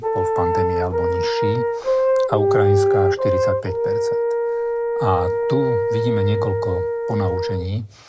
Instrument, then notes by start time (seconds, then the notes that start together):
horn
0.01 A4
0.91 A#4
1.84 C5
2.29 G4
3.17 C5
3.65 A#4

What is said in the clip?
bol v pandémii alebo nižší a ukrajinská 45% A tu vidíme niekoľko ponaučení.